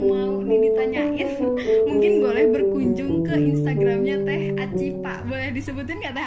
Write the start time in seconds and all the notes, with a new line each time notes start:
0.00 G3
0.47 A3
0.95 D4
1.18 C#4
1.39 B3
1.65 A3
1.90 G#3
2.35 A3
2.57 G3
2.83 F#3
3.08 E3
3.28 D3
3.76 G3
4.72 F#3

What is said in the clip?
mau nih ditanyain, mungkin boleh berkunjung ke Instagramnya teh Acipa. Boleh disebutin nggak teh